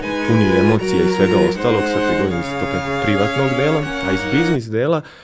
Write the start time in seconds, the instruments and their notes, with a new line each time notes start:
0.00 cello G#3, viola D#4, violin B4 G#5
0.41 viola F4
0.78 cello F#3, viola F#4, violin A#4 A#5
1.15 viola F4
1.54 cello G#3, viola D#4, violin C5 F#5
2.26 cello C#3, viola G#4, violin C#5 F5
3.05 cello C#4
3.82 cello A#3, viola C#4, violin F#5
4.18 viola D#4